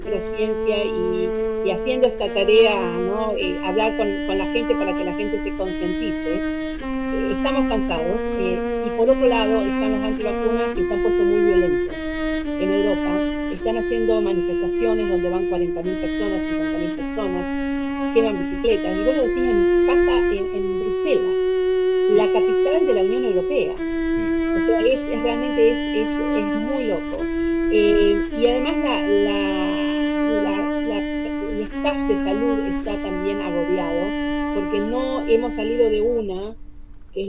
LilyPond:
\new Staff \with { instrumentName = "viola" } { \time 4/4 \tempo 4 = 53 a2 ais4 d'4~ | d'4 dis'4 c'4 ais4 | c'4 ais8 f'4 dis'8 d'4 | f'2 dis'4 cis'4~ |
cis'8 dis'8 f'4 fis'2~ | fis'4 e'4 d'2 | e'4 d'2. | cis'4 d'2. | }